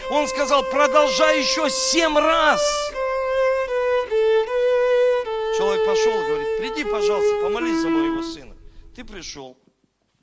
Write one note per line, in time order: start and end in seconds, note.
0.00 2.14 C5
2.14 2.91 D5
2.93 3.67 C5
3.67 4.06 B4
4.09 4.47 A4
4.47 5.24 B4
5.24 6.80 A4
6.83 7.59 G#4
7.59 8.37 E4